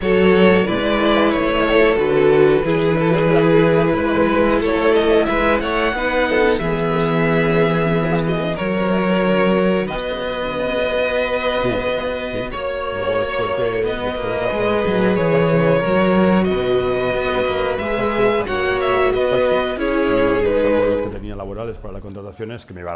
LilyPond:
<<
  \new Staff \with { instrumentName = "violin" } { \time 4/4 \tempo 4 = 91 cis''4 d''4 cis''4 b'4~ | b'2. cis''8 dis''8 | e''8 fis''4. e''2~ | e''8 dis''8 cis''2 dis''4~ |
dis''2. cis''4~ | cis''4 dis''2 cis''4~ | cis''4 dis''2 e''4 | fis''8 e''8 dis''4 cis''4 b'4 | }
  \new Staff \with { instrumentName = "violin" } { \time 4/4 a'4 b'4. a'4. | gis'8 a'16 gis'4~ gis'16 b'4 a'4 | b'8 cis''8 b'8 a'8 gis'2~ | gis'4 ais'2 b'4~ |
b'2. cis''4~ | cis''4 b'2. | ais'4 b'2. | cis''4 b'4 gis'2 | }
  \new Staff \with { instrumentName = "viola" } { \time 4/4 fis'4 e'2 fis'4 | e'1~ | e'4 dis'4 b2~ | b4 fis'2.~ |
fis'1~ | fis'2 gis'2 | fis'2. gis'4 | fis'2 e'4 dis'4 | }
  \new Staff \with { instrumentName = "cello" } { \time 4/4 fis4 gis4 a4 d4 | e2 gis4 a4 | gis8 a8 b4 e2~ | e4 fis2 b4~ |
b2. ais4~ | ais4 b8 ais8 gis8 fis8 e4 | fis4 b,4 b8 ais8 gis4 | ais4 b4 cis'4 gis4 | }
>>